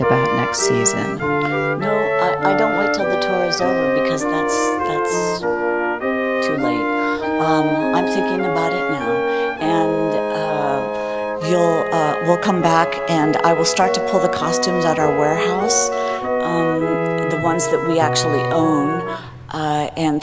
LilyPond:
<<
  \new Staff \with { instrumentName = "trumpet" } { \time 4/4 \tempo 4 = 100 d''4 e''4 f''4 e''4 | f''4 g''4 dis''4 d''4 | c''4 ais'4 dis''4 f''4 | g''4 gis''4 f''4 g''4 |
gis''2. dis''4~ | dis''4 e''2. | dis''4 e''4 fis''8 e''8 dis''4 | e''2 dis''4 cis''4 | }
  \new Staff \with { instrumentName = "horn" } { \time 4/4 ais'2 a'8 b'8 cis''4 | d''2 c''4 ais'4 | a'4 f'4 c''4 ais'4~ | ais'4 gis'2 ais'4 |
c''1~ | c''4 cis''4 b'4 cis''4 | b'2 cis''4 b'4~ | b'4 ais'4 b'4. ais'8 | }
  \new Staff \with { instrumentName = "trombone" } { \time 4/4 f'4 g'4 f'8 g'8 a'4~ | a'4 g'2 f'4~ | f'8 dis'8 d'4 g'4 f'4 | dis'2 cis'2 |
dis'2. gis'4~ | gis'2. fis'4~ | fis'4 gis'4 fis'2 | gis'4 e'4 fis'4.~ fis'16 e'16 | }
  \new Staff \with { instrumentName = "tuba" } { \time 4/4 ais4 g4 d4 a4 | d'4 b4 c'4 d'8 dis'8 | f'8 f8 ais4 c'4 d'4 | dis'4 c'4 cis'4 ais4 |
gis1~ | gis4 cis'4 gis4 ais4 | b4 ais8 gis8 ais4 b4 | e4 cis4 b,4 fis4 | }
>>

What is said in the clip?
about next season? No, I, I don't wait till the tour is over because that's that's too late. Um, I'm thinking about it now, and. Uh, you'll uh, we'll come back and I will start to pull the costumes at our warehouse um, the ones that we actually own, uh, and